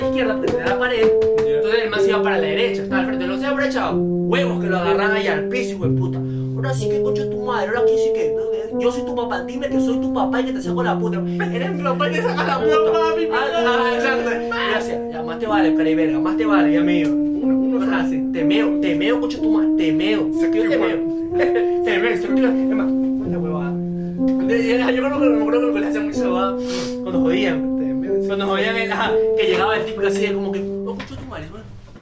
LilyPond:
\new Staff \with { instrumentName = "tuba" } { \time 4/4 \tempo 4 = 62 c'8 b8 a4 g4 c'4 | f4 g4 c4 gis4 | a4 b4 c'4 f4~ | f4 a4 ais2 |
dis'4 d'4 c'4 d'4 | dis'4 e'4 f'4 c'4 | f4 c'4 d'4 b4 | c'4 g4 a4 g4 | }